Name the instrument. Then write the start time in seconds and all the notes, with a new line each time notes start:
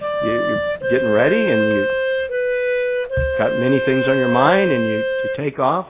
clarinet
0.00 D5
0.80 C5
2.29 B4
3.09 C5